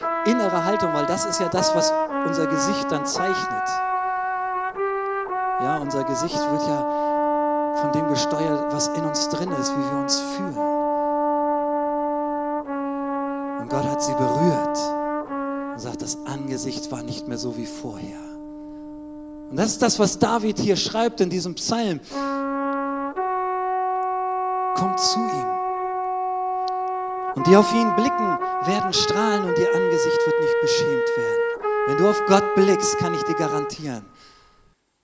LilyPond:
\new Staff \with { instrumentName = "trombone" } { \time 4/4 \tempo 4 = 57 e'4. dis'8 cis'4 fis'4~ | fis'8 g'8 fis'8 e'8 d'2~ | d'4 cis'4 d'2 | cis'4 d'4. cis'8 d'4~ |
d'1~ | d'4 cis'4 fis'2~ | fis'2 f'4 fis'8 gis'8 | ais'2 gis'2 | }